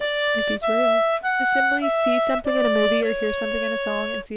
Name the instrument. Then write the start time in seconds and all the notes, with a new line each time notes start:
clarinet
0.00 D5
0.61 E5
1.22 F#5
1.80 E5
2.44 D5
3.03 C#5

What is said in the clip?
if he's real to simply see something in a movie or hear something in a song and see